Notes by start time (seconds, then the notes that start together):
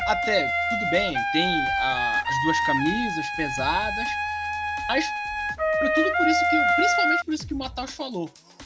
0.00 F5
1.14 G5
1.94 G#5
2.24 A#5
2.79 G#5
5.58 D#5
6.13 F5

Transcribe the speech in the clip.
Até, tudo bem, tem a, as duas camisas pesadas. Mas tudo por isso que, principalmente por isso que o Matheus falou.